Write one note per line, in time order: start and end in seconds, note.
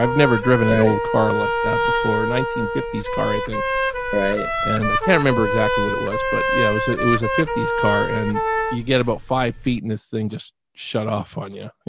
0.00 0.41 A#4
0.41 0.85 B4
0.85 3.04 A#4
3.04 3.48 B4
3.51 3.93 C5
3.93 4.36 B4
4.36 4.79 E5
4.81 5.01 D5
5.01 5.23 A4
5.27 6.10 B4
6.10 6.96 C5
6.96 7.18 D5
7.22 7.44 C5
7.46 8.33 A#4
8.33 8.77 A4